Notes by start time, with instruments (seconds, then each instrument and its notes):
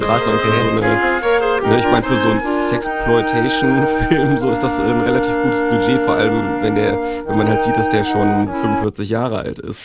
0.00 bassoon G#3, clarinet G#4, oboe C5, flute D#5
0.18 bassoon A#3
0.39 bassoon C4
0.61 bassoon G#3
0.79 bassoon C#4, clarinet F4, oboe G#4, flute F5
1.00 bassoon C4
1.21 bassoon A#3, clarinet A#4, oboe C#5
1.40 clarinet G#4, oboe C5
1.58 bassoon D#4, clarinet G4, oboe A#4, flute G5
1.81 bassoon D4, clarinet F4
2.00 bassoon C4, clarinet D#4, oboe C5, flute G#5
2.40 bassoon D4, clarinet F4, oboe A#4
2.81 clarinet D#4, bassoon D#4, flute G5
3.60 bassoon D#3
4.40 bassoon A#3, clarinet D4, flute F5
7.23 bassoon D#3, clarinet D#4, flute G5
8.02 bassoon D#4, flute F#5
8.46 bassoon C#4, clarinet E4, flute G#5